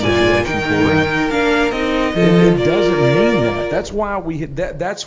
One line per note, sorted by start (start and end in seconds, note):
0.00 0.44 A#2
0.00 0.47 F4
0.00 0.43 D5
0.00 0.45 G#5
0.43 1.30 D#3
0.43 1.29 D#4
0.43 2.13 A#4
0.43 1.30 G5
1.29 1.71 A#3
1.29 1.72 D4
1.29 1.71 F5
1.71 2.14 C4
1.71 2.14 D#4
1.71 2.56 D#5
2.14 2.56 F3
2.14 3.85 F4
2.14 2.58 A4
2.56 3.83 A#3
2.56 3.85 A#4
2.56 3.85 D5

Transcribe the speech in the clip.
Right. situation, Cory. Right. It it doesn't mean that. That's why we that that's